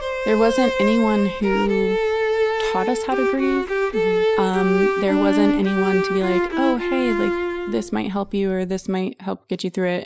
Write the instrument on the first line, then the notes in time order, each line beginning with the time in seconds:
violin
0.00 C5
1.42 A#4
1.68 A4
3.09 G4
3.38 F#4
3.68 G4
3.93 A4
4.53 G4
5.07 D4
5.64 G4
6.21 F4
6.51 E4
6.78 F4